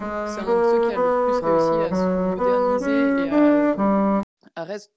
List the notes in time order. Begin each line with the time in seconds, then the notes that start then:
0.00 G#3
0.45 A#3
0.94 B3
1.41 E3
1.89 F#3
2.37 B3
2.80 C#4
3.30 D4
3.76 G3